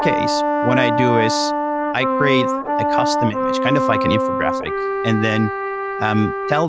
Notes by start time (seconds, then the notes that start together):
0.00 D4
1.98 C4
2.66 D4
3.32 C4
4.65 G4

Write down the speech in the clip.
case, what I do is I create a custom image, kind of like an infographic, and then um, tell